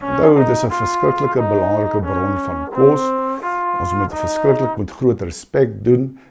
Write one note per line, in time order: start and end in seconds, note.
0.01 0.35 C#4
0.37 0.69 D#4
0.69 1.38 F4
1.38 2.03 D#4
2.03 2.71 C#4
2.73 3.42 C4
3.42 4.10 F4
4.11 4.78 D#4